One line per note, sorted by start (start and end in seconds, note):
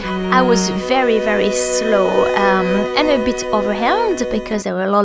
0.00 0.79 F#3
0.00 4.62 F#4
0.00 0.19 B4
0.00 4.62 D#5
0.22 0.79 A#4
0.79 4.62 B3
0.79 4.62 B4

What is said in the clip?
I was very, very slow um, and a bit overwhelmed because there were a lot